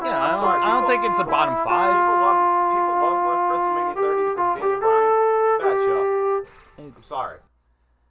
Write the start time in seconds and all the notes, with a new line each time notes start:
0.00 E4
0.43 F4
1.28 E4
1.68 F4
3.95 G4
4.37 F4
4.61 G4
4.81 A4
5.61 G4